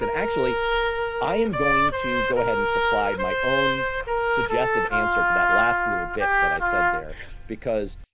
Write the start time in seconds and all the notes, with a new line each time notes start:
0.00 A#4
1.52 D5
1.91 C5
2.35 A#4
3.18 C5
4.06 A#4
4.49 A4
4.90 F4
6.19 G4
6.59 F4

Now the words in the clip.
And actually, I am going to go ahead and supply my own suggested answer to that last little bit that I said there, because